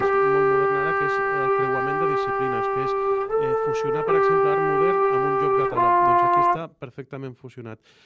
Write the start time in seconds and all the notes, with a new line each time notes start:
0.00 G4
3.28 A4
4.07 G4
5.75 F4